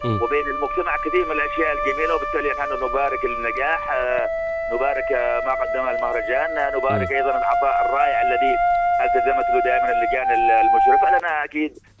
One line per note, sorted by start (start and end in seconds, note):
0.00 4.07 D5
4.08 7.12 E5
7.12 10.17 F5
10.19 11.20 G5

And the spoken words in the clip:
وبين المجتمع كثير من الأشياء الجميلة وبالتالي نحن نبارك النجاح نبارك ما قدمه المهرجان نبارك. أيضا العطاء الرائع الذي ألتزمت له دائما اللجان ال- المشرفة لنا أكيد